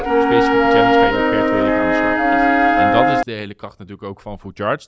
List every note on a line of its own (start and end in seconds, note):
0.00 1.11 C#4
0.00 1.65 A#4
0.00 0.54 F#5
0.07 1.10 A#3
0.58 1.11 F5
1.10 2.17 C4
1.10 3.23 D#4
1.10 2.17 D#5
1.66 3.23 G#4
2.17 2.71 C#4
2.17 3.23 F5
2.75 3.23 C4